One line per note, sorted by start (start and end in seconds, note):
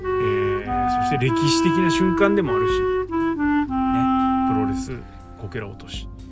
0.00 0.61 F#4
0.63 1.23 B3
1.25 2.44 E4
2.44 3.04 F#4
3.08 3.35 E4
3.35 3.66 D4
3.66 4.87 C4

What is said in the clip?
えー、そして歴史的な瞬間でもあるし、ね、プロレスこけら落とし、